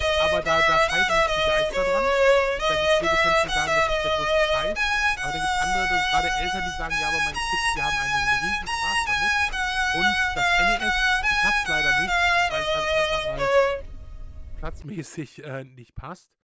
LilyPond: \new Staff \with { instrumentName = "violin" } { \time 4/4 \tempo 4 = 139 dis''4 e''4 fis''8 e''8 dis''4 | cis''2 dis''4 e''4 | fis''8 e''8 dis''2 gis''4 | fis''1 |
gis''4 ais''4 gis''2 | ais''4 gis''4 fis''2 | f''4 fis''4 gis''4 fis''4 | f''4 dis''2 cis''4 | }